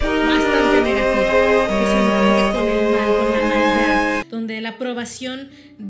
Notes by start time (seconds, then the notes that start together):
0.00 D#4 G4 A#4 D#5
0.42 D4
0.83 C4 C5
1.27 G#4
1.65 G3 A#4 C#5
2.53 G#3 G#4 C5
3.37 D#4 G#5